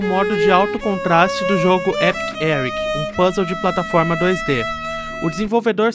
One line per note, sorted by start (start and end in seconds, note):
0.01 0.79 G#4
0.80 1.92 C#5
1.92 2.11 D5
2.13 2.33 E5
2.34 3.12 D#5
3.13 5.47 E5